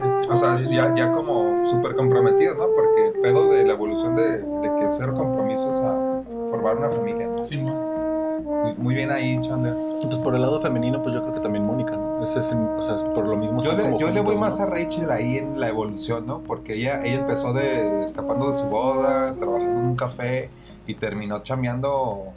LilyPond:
\new Staff \with { instrumentName = "horn" } { \time 4/4 \tempo 4 = 96 g'8 f'8 e'4 f'4 g'4 | a'4 g'4 e'4 d'4 | c'2 ais2 | dis'4. d'8 dis'2~ |
dis'1~ | dis'1~ | dis'2. cis'4 | dis'4 cis'4 c'4 f'4 | }